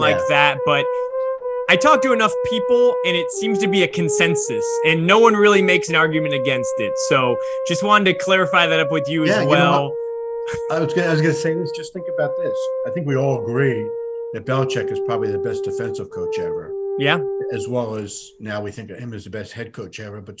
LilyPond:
\new Staff \with { instrumentName = "horn" } { \time 4/4 \tempo 4 = 108 c''4 b'4 c''8 b'8 c''4 | b'2 g'4 gis'4 | ais'4 gis'4. ais'8 c''4~ | c''2~ c''8 cis''4.~ |
cis''8 c''4 ais'2~ ais'8~ | ais'4. c''2 ais'8~ | ais'2 g'2~ | g'4 a'4 g'2 | }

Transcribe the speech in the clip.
like that. But I talked to enough people, and it seems to be a consensus, and no one really makes an argument against it. So just wanted to clarify that up with you yeah, as well. You know I was gonna, I was going to say this. Just think about this. I think we all agree that Belichick is probably the best defensive coach ever. Yeah. As well as now we think of him as the best head coach ever, but